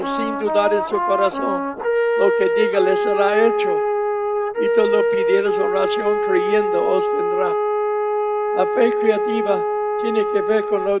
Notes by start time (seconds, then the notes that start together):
0.00 C#4
0.45 D#4
0.91 F4
1.31 C#4
1.83 A#4
2.74 G#4
4.54 A#4
5.44 G#4